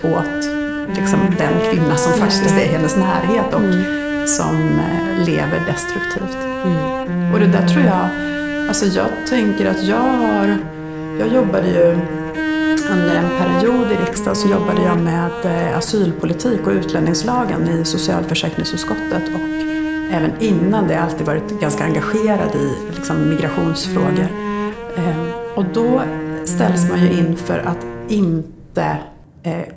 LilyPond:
\new Staff \with { instrumentName = "cello" } { \time 4/4 \tempo 4 = 68 d'4 g8 a8 b8 g8 c'4 | d'4 e'4 f'4 c'4 | f4 d'4 dis'2 | dis2 dis'8 d'8 c'8 ais8 |
gis4 ais4 dis2~ | dis4 dis'2 dis4 | gis2 cis'4 fis8 gis8 | ais4 dis4 f4 ais,4 | }